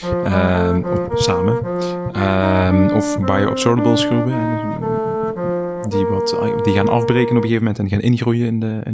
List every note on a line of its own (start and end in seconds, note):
0.01 0.28 F3
0.28 0.51 G3
0.51 0.78 A3
0.82 1.08 F3
1.08 1.62 A#3
1.62 2.12 F3
2.12 2.39 F4
2.40 2.66 D#4
2.68 3.21 D4
3.21 3.74 C4
3.75 4.29 D4
4.29 4.80 D#4
4.80 5.34 A3
5.34 5.88 F3
5.90 7.49 A#3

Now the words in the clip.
ehm, of samen, ehm, of bioabsorbable schroeven, dus, die, wat, die gaan afbreken op een gegeven moment en gaan ingroeien in, de, in